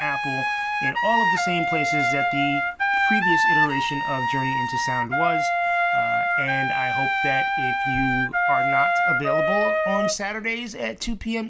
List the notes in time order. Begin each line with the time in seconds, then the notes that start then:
0.00 G#5
0.94 A#5
1.36 F5
2.79 G5
3.21 A5
3.69 A#5
5.10 F5
6.47 G5
8.32 F5
9.23 D#5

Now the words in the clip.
Apple in all of the same places that the previous iteration of Journey into Sound was. Uh, and I hope that if you are not available on Saturdays at 2 p.m.